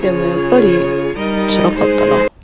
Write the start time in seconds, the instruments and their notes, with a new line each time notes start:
0.00 cello C#3, viola F4, violin G#4 C#5
1.14 cello G3, viola D#4, violin A#4 D#5
1.73 cello G#3, violin G#4 C5